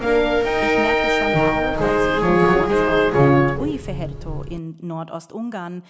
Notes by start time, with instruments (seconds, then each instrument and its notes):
0.00 double bass A#3, horn D4, viola A#4, oboe F5
0.44 double bass D#4, horn D#4, oboe G5
1.34 double bass D#3
1.76 double bass G#3, viola G#4, oboe C5
2.21 double bass F3, horn F4, oboe C#5
2.46 double bass F#3
2.68 double bass G#3, horn D#4, oboe C5
3.12 double bass C#3, horn F4, oboe C#5